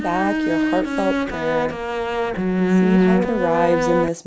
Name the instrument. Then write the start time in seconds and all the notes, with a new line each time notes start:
cello
0.00 D#4
0.85 C#4
1.30 B3
1.69 A#3
2.36 F#3
3.22 B3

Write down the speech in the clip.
back your heartfelt prayer and see how it arrives in this